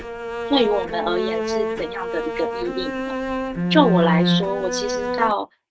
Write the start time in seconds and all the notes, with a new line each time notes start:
0.00 A#3
0.89 A3
1.80 A#3
2.66 C4
3.55 F3
4.44 B3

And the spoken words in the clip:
对于我们而言是怎样的一个意义呢？就我来说，我其实到